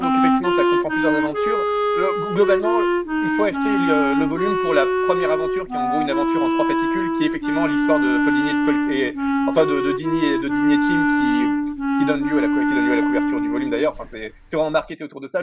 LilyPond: \new Staff \with { instrumentName = "clarinet" } { \time 4/4 \tempo 4 = 138 c'4 f'4 dis'4 gis'4~ | gis'4. fis'8 f'4 dis'4 | cis'2 fis'2~ | fis'4 b4 e'2~ |
e'4 d'2.~ | d'4 cis'4 fis'4 e'4 | d'2. cis'4 | d'1 | }